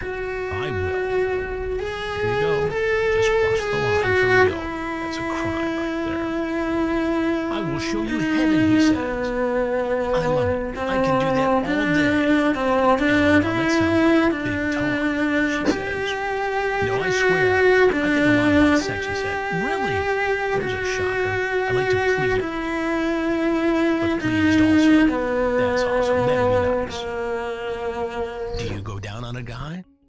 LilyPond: \new Staff \with { instrumentName = "cello" } { \time 4/4 \tempo 4 = 67 fis'2 gis'4 a'4 | gis'8 fis'8 e'2.~ | e'4 dis'4 b2 | c'4 d'4 c'8 d'8 e'4 |
d'4. g'4. fis'4 | d'4 g'2 fis'4~ | fis'4 e'2 dis'4 | b2 ais2 | }